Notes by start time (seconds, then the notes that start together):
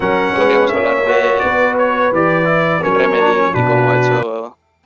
0.00 F#3 C#4 A#4 F#5
0.35 G#3 B4
0.68 A#3 C#5 E5
1.07 F#4
1.39 B3 B4 D5
1.78 C#5
2.11 E3 G4 D5
2.45 E4
2.81 F#3 C#4 A#4 C#5
3.18 D4
3.35 C#4
3.51 B2 D4 F#4 B4